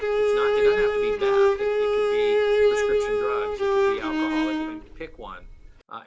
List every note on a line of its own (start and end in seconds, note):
0.00 1.19 G#4
1.19 1.58 G4
1.58 3.57 G#4
3.57 3.97 G4
4.01 4.81 D#4